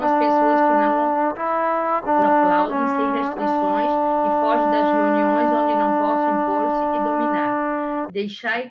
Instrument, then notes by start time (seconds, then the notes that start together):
trombone
0.00 D4
1.35 E4
2.05 D4
2.68 C#4
3.37 D4